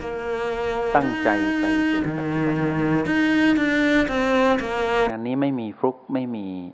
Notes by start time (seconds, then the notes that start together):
0.00 A#3
1.01 D#4
2.04 D#3
3.05 D#4
3.56 D4
4.08 C4
4.59 A#3